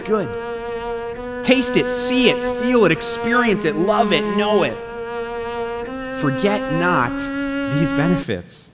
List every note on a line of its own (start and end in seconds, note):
0.00 1.16 A#3
1.16 2.91 B3
2.91 3.50 A#3
3.53 4.68 G#3
4.68 5.86 A#3
5.86 7.03 C4
7.04 8.21 C#4